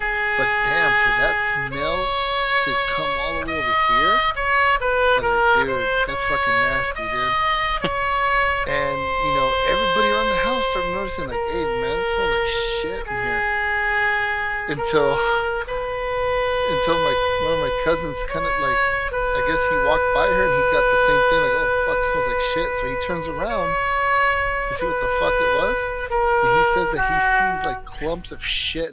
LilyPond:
\new Staff \with { instrumentName = "oboe" } { \time 4/4 \tempo 4 = 69 gis'2 cis''2 | dis''4 cis''8 b'8 ais'8 c''8 cis''4 | dis''4 cis''4 c''2~ | c''4 ais'2 gis'4~ |
gis'4 ais'4 b'2~ | b'4 cis''4 b'2~ | b'2. cis''4~ | cis''8 b'4. ais'4 fis'4 | }